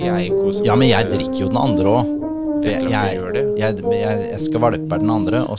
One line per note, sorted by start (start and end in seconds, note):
0.00 0.27 F3
0.28 0.54 G3
0.54 0.80 G#3
0.80 1.08 A#3
1.10 1.64 C4
1.65 2.19 D4
2.21 2.46 D#4
2.46 2.73 D4
2.73 3.00 C4
3.00 3.27 A#3
3.27 3.82 G#3
3.83 4.36 A#3
4.36 4.91 D#3
4.91 5.45 D#4